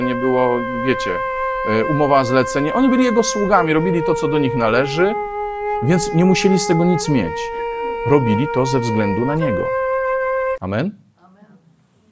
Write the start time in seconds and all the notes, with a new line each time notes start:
0.00 C5
3.54 A#4
4.71 G#4
7.03 A#4
9.40 C5